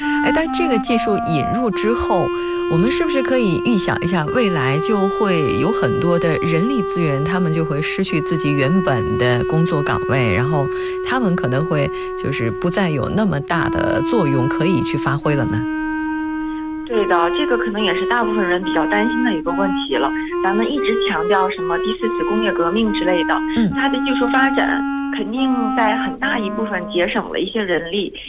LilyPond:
\new Staff \with { instrumentName = "clarinet" } { \time 4/4 \tempo 4 = 71 d'8 c'8 ais4 f'2~ | f'4 g'2.~ | g'4. fis'2~ fis'8~ | fis'1 |
e'2 dis'2 | f'4 fis'8 f'8 dis'4 cis'8 dis'8 | f'8 g'8 gis'8 fis'8 f'4 dis'4 | cis'2 c'4 gis4 | }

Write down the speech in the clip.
哎，但这个技术引入之后，我们是不是可以预想一下，未来就会有很多的人力资源，他们就会失去自己原本的工作岗位，然后他们可能会就是不再有那么大的作用可以去发挥了呢？对的，这个可能也是大部分人比较担心的一个问题了。咱们一直强调什么第四次工业革命之类的，嗯，它的技术发展肯定在很大一部分节省了一些人力，